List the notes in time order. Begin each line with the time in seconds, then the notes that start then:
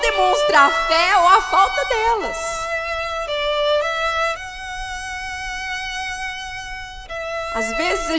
0.00 D5
0.54 E5
1.07 F#5
2.20 E5
3.27 D5
3.81 E5
4.35 F#5
7.08 E5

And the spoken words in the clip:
demonstrar a fé ou a falta delas. Às vezes a